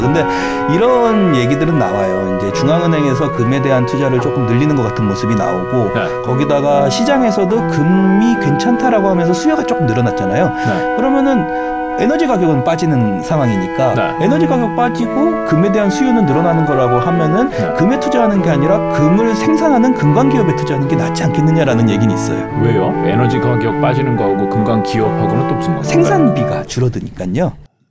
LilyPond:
<<
  \new Staff \with { instrumentName = "flute" } { \time 4/4 \tempo 4 = 72 fis''4 e''4 dis''4 cis''4~ | cis''4 dis''2. | e''4 g''2 fis''4~ | fis''1 |
gis''2 e''4 fis''4~ | fis''4 e''8 d''8 cis''8 d''8 cis''8 b'8~ | b'2 a'2~ | a'4 b'4 cis''4 d''4 | }
  \new Staff \with { instrumentName = "flute" } { \time 4/4 ais'8 b'8 cis''4 b'2 | ais'4 b'2.~ | b'4. a'8 b'2~ | b'1~ |
b'2 cis''4 a'4 | d''8 cis''8 b'8 a'8 gis'4 a'4~ | a'4 gis'4 e'4 fis'8 g'8 | a'4 g'2 fis'4 | }
  \new Staff \with { instrumentName = "clarinet" } { \time 4/4 cis'4 fis'2 gis'4 | fis'1 | b4 e'2. | dis'1 |
e'2. d'8 e'8 | fis'4 b4 e'2 | fis'4 e'8 d'8 cis'4 d'4~ | d'2 e'4 a4 | }
  \new Staff \with { instrumentName = "double bass" } { \time 4/4 fis8 gis8 ais4 b4 e4 | fis4 b,2 b8 a8 | g8 fis8 e8 fis8 g8 a8 b4~ | b1 |
e'4 e4 a4 d'8 cis'8 | b8 a8 gis8 fis8 e4 a4 | d4 e4 a,4 d8 e8 | fis8 d8 g8 fis8 e4 d4 | }
>>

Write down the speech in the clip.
근데 이런 얘기들은 나와요. 이제 중앙은행에서 금에 대한 투자를 조금 늘리는 것 같은 모습이 나오고 네. 거기다가 시장에서도 금이 괜찮다라고 하면서 수요가 조금 늘어났잖아요. 네. 그러면은 에너지 가격은 빠지는 상황이니까 네. 에너지 가격 빠지고 금에 대한 수요는 늘어나는 거라고 하면은 네. 금에 투자하는 게 아니라 금을 생산하는 금관 기업에 투자하는 게 낫지 않겠느냐라는 얘기는 있어요. 왜요? 에너지 가격 빠지는 거하고 금강 기업하고는 또 무슨 관계가? 생산비가 줄어드니까요.